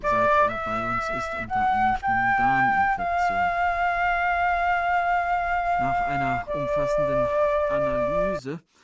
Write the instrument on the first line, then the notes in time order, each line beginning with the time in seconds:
flute
0.02 D5
0.48 E5
1.48 F#5
2.02 G5
2.98 F5
6.46 D5